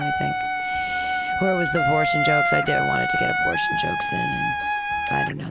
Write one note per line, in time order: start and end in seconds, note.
0.00 1.76 F#5
1.76 2.64 F5
2.65 3.52 F#5
3.52 5.29 G#5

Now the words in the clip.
I think, or it was the abortion jokes. I didn't wanted to get abortion jokes in, and I don't know.